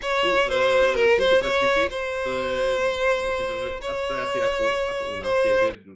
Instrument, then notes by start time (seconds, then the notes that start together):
violin
0.02 C#5
0.49 C5
0.94 A#4
1.18 C5
1.41 C#5
1.90 C5
3.81 C#5
5.23 C5